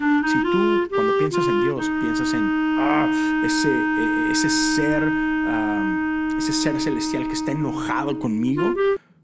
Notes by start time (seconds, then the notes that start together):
0.00 D4
0.21 D#4
0.43 F4
0.89 G4
1.30 F4
1.75 D#4
8.54 F4
8.75 G4